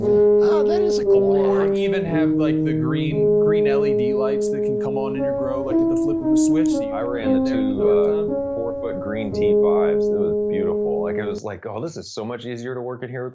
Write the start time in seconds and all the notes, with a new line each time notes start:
0.00 G#3
1.03 G3
2.09 D#3
3.10 G#3
5.17 C#4
5.70 E4
6.21 D#4
6.71 C#4
7.23 C4
7.77 G#3
8.27 C#4
9.31 G#3